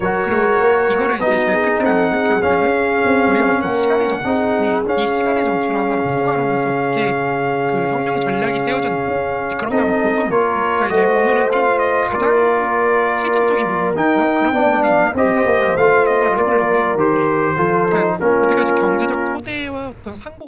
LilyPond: <<
  \new Staff \with { instrumentName = "trumpet" } { \time 4/4 \tempo 4 = 99 cis''2 dis''4 fis''4 | f''2 fis''2 | f''1~ | f''1 |
dis''4 cis''4 dis''4 f''8 dis''8 | d''2. g''4~ | g''8 f''8 dis''4 f''8 dis''8 d''4 | c''2 ais'2 | }
  \new Staff \with { instrumentName = "horn" } { \time 4/4 ais'2 fis'8 gis'8 a'8 gis'8~ | gis'2 ais'4 gis'4~ | gis'1~ | gis'1 |
a'4 ais'4 c''2 | ais'1 | d''4 c''2 ais'4~ | ais'4 a'4 f'2 | }
  \new Staff \with { instrumentName = "trombone" } { \time 4/4 fis'2 dis'2 | cis'2. dis'4 | cis'1~ | cis'1 |
dis'4 f'4 fis'4 f'4~ | f'2. dis'4 | d'4 g'4 f'2 | g'4 f'8 dis'8 cis'2 | }
  \new Staff \with { instrumentName = "tuba" } { \time 4/4 fis8 gis8 ais4 b4 c'4 | cis'4 c'4 ais4 c'4 | cis'2 cis2~ | cis2. cis'4 |
c'4 ais4 a2 | ais2. dis'4 | b4 c'8 ais8 a4 ais4 | dis4 f4 ais2 | }
>>